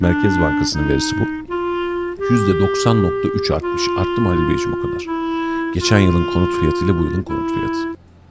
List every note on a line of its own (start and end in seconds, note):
0.00 0.71 D4
0.71 1.43 D#4
1.48 2.17 F4
2.17 3.60 G4
3.60 5.04 F4
5.04 5.76 E4
5.77 7.22 F4
7.26 7.95 E4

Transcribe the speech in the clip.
Merkez Bankası'nın verisi bu. %90.3 artmış. Arttı mı Halil Beyciğim o kadar? Geçen yılın konut fiyatı ile bu yılın konut fiyatı.